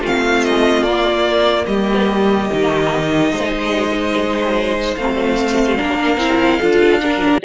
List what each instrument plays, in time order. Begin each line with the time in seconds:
0.00 cello A3, viola C4, violin F4
0.06 violin F5
0.44 violin D#5
0.83 cello A#3, viola A#3, violin D5
1.66 cello G3, violin G4 D#5
2.51 cello D#3, viola D#4
3.31 cello G#3, violin C5
4.96 cello A3, viola C4, violin F5
5.77 cello A#3, viola D4, violin A#4
6.17 cello C4, viola E4
6.59 cello D4, viola F4, violin A4
7.00 viola D4, violin A#4